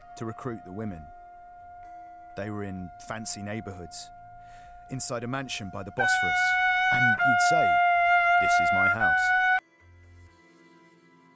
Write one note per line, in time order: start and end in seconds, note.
0.00 5.98 F5
5.98 7.18 F#5
7.18 8.98 F5
8.99 9.59 F#5